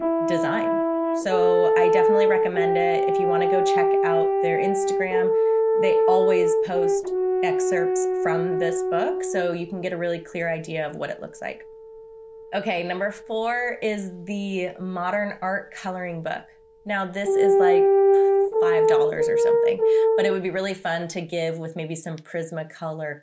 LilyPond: \new Staff \with { instrumentName = "horn" } { \time 4/4 \tempo 4 = 94 e'2 a'2 | g'1 | a'2~ a'8 g'8 fis'4~ | fis'2. a'4~ |
a'1~ | a'1~ | a'2. g'4~ | g'4 a'4 ais'4 a'4 | }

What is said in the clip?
design. So, I definitely recommend it. If you want to go check out their Instagram, they always post excerpts from this book so you can get a really clear idea of what it looks like. Okay, number four is the Modern Art Coloring Book. Now, this is like $5 or something, but it would be really fun to give with maybe some Prismacolor